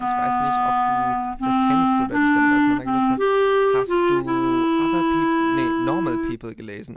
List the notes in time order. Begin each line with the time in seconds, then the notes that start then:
0.00 B3
1.39 C4
2.10 D4
2.82 C4
3.17 G4
3.86 F4
4.24 E4